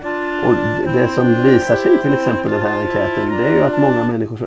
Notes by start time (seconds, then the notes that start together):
0.00 D4 F4 D5 A5
0.82 C4 E4 C5 G5
1.21 D4 F4
1.65 E4 G4
2.03 C4 E4
2.46 F4 A5
2.87 E4
3.28 D4 D5 A#5
3.70 A5